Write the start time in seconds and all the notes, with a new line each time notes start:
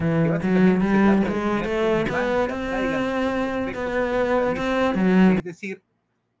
0.00 E3
0.42 F#3
0.81 G3
1.28 G#3
1.64 A3
2.08 B3
2.49 C4
3.74 B3
4.56 C4
4.94 F#3